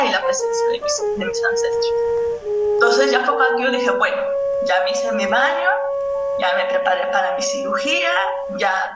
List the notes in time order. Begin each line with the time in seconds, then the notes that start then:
0.00 C#5
0.21 C5
0.39 A#4
0.81 D5
0.98 G#4
1.23 A#4
2.42 G#4
3.28 A#4
3.64 B4
4.05 C#5